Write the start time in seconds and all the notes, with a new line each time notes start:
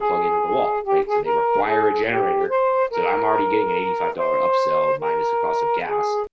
0.00 G#4
0.83 G4
1.05 G#4
1.23 A#4
1.64 G#4
2.09 G4
2.48 C5
2.90 A#4
4.16 C5
4.99 A#4
5.84 G#4